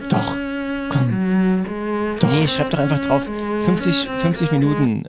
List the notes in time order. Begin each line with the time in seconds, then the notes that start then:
0.00 C#4
1.10 F#3
1.67 G#3
2.18 A#3
2.46 C4
2.73 C#4
3.25 G#3
3.79 C#4
4.06 C4
4.34 A#3
4.62 G#3